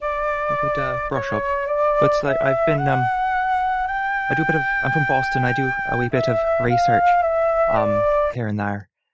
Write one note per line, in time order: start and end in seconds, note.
0.00 1.11 D5
1.13 1.66 C#5
1.66 2.22 D5
2.25 2.77 E5
2.77 3.87 F#5
3.87 6.09 G5
6.11 6.67 E5
6.68 7.22 F5
7.22 7.76 E5
7.76 8.32 D5